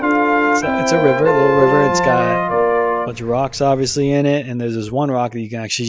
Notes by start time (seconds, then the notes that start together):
0.00 D4 F4 A4 F5
0.62 C4 E4 C5 G5
0.93 A#3
1.24 A3 F4 A5
1.58 G3
1.88 F3
2.18 D#5
2.48 A#3 A#4 D5